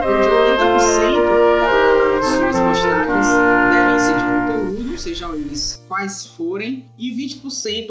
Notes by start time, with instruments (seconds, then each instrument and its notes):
0.00 bassoon C4, clarinet G4, oboe C5, flute D#5
0.29 bassoon A#3
0.55 bassoon A3, clarinet F4, flute F5
0.86 flute D#5
1.13 bassoon A#3, oboe A#4, flute D5
1.66 bassoon D#3, clarinet G4, flute C5
2.21 bassoon C3, clarinet D#4, oboe A4
2.40 oboe G4
2.48 bassoon F3, clarinet C4, oboe A4
2.79 clarinet F4, flute A#4
2.92 clarinet D#4
3.04 bassoon A#2, clarinet D4, oboe F4